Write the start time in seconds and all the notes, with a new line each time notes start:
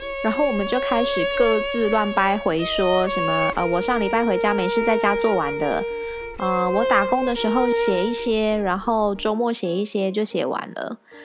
0.00 C#5
2.58 D#5
3.06 C#5
3.55 A#4
6.39 C5
7.34 A#4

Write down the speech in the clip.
然后我们就开始各自乱掰回，说什么呃，我上礼拜回家没事，在家做完的，呃，我打工的时候写一些，然后周末写一些就写完了。